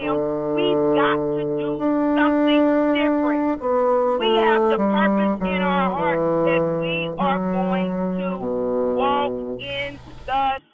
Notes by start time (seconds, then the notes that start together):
0.00 D3
1.78 D4
3.60 B3
4.19 A3
4.76 G3
5.39 F#3
5.95 E3
7.19 F#3
8.38 B2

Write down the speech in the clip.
Him, we've got to do something different. We have the purpose in our hearts that we are going to walk in the